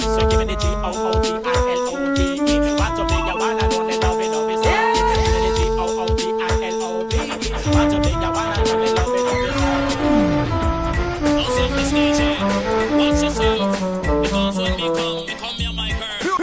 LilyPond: \new Staff \with { instrumentName = "bassoon" } { \time 4/4 \tempo 4 = 126 a4 gis4 a4 b4 | cis'4 d'4 e'4 a4~ | a1~ | a1 |
d'4 e'4 a4 b4 | cis'4 d'4 e'4 f'8 d'8 | b8 cis'8 d'4 g8 a8 d'4 | a8 g8 fis8 d8 g8 fis8 e4 | }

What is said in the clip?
So give me the G O O T I L O V E. Want to be your one and only love it, love it, yeah. Give me the G O O T I L O V E. Want to be your one and only love it, love it, love it. Also, Miss DJ, watch yourself. Because when me come, me come here, my girl.